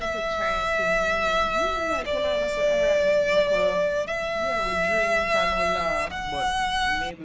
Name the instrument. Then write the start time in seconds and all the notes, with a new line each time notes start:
violin
0.00 E5
2.05 D5
4.06 E5
6.10 F#5